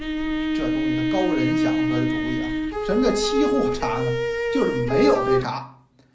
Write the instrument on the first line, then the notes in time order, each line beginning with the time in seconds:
viola
0.00 D#4
2.71 G#4
3.80 A#4
4.88 G#4
5.15 G4